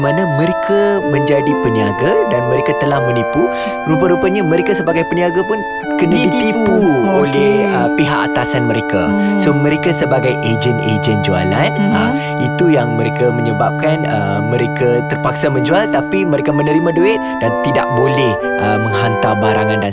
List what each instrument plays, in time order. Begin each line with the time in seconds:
0.00 tuba C#4, trombone E4, horn E5, trumpet A5
0.97 trombone D4, tuba D4, horn A4
1.44 tuba C4, trombone F4
1.96 tuba A#3, horn D5
2.44 tuba A3
2.92 tuba A#3, trumpet G5
3.40 tuba B3
3.87 tuba C4, trombone E4, horn C5
4.39 horn A#4
4.87 tuba C#4, horn A4, trumpet A5
5.82 tuba D4, trombone D4, trumpet F#5
6.79 tuba C#4, trombone E4, trumpet G5
7.74 tuba D4, trombone D4, trumpet F#5
9.70 tuba D3
15.50 tuba D4
16.49 trumpet A5
16.93 tuba C4, trombone E4
17.43 tuba B3, trombone F4, horn D5
17.92 tuba A3
18.38 tuba B3, trombone G4, trumpet G5
18.89 tuba G3, trombone F4, horn B4
19.34 tuba A3, trombone E4, horn C5